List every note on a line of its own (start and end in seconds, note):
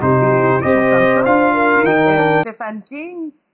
0.00 0.62 C3
0.00 0.61 D#4
0.00 0.64 G4
0.00 0.61 C5
0.61 1.25 C4
0.61 1.24 G4
0.61 1.53 C5
0.61 1.22 D#5
1.24 1.83 D4
1.24 1.85 F4
1.24 1.85 F5
1.53 2.43 A#4
1.83 2.43 D#3
1.83 2.15 D#4
1.83 2.43 G5
2.15 2.43 D4